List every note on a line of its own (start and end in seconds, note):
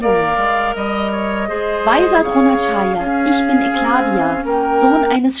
0.00 0.36 A#3
0.00 1.47 A#4
0.00 0.75 D5
0.00 0.74 F5
0.36 0.73 G#3
0.74 1.48 G3
0.74 2.22 D#5
0.74 1.11 D#5
1.11 1.48 C#5
1.47 2.23 G#3
1.47 2.95 G#4
1.47 2.22 C5
2.22 2.97 C#3
2.22 2.96 C#5
2.22 4.45 F5
2.97 3.71 C#4
2.97 5.16 C#4
2.97 4.44 G#4
3.73 4.44 C4
4.44 5.16 A#3
4.44 5.16 A#4
4.44 5.16 G5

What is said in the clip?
Jungen. Weiser Dronacharya, ich bin Eklavia, Sohn eines